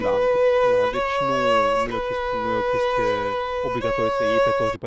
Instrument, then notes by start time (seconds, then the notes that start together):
violin
0.00 B4
0.93 C#5
1.90 B4
3.81 C#5